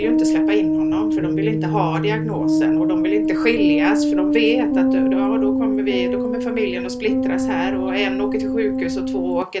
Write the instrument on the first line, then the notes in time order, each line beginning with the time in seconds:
tuba
0.00 D#4
1.18 D#3
2.35 D#4
3.55 D4
4.70 C4
5.87 B3
7.06 C4